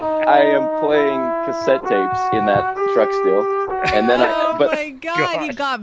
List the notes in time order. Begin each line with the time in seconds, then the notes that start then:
0.00 D#4
0.91 E4
1.84 F#4
2.76 G4
3.70 F#4
4.15 E4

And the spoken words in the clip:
I am playing cassette tapes in that truck still. And then oh I, but my god, you got